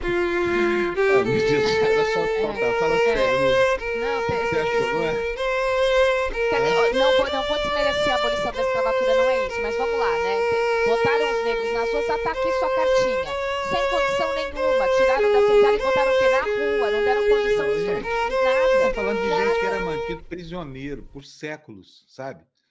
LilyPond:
\new Staff \with { instrumentName = "violin" } { \time 4/4 \tempo 4 = 95 f'4. g'8 a'2 | ais'4 c''4 ais'2~ | ais'8 c''4. ais'4 c''8 d''8~ | d''4. c''4. ais'4~ |
ais'2.~ ais'8 c''8~ | c''4 cis''2 c''4 | gis'4 c''4 gis'2~ | gis'8 ais'8 c''4 ais'2 | }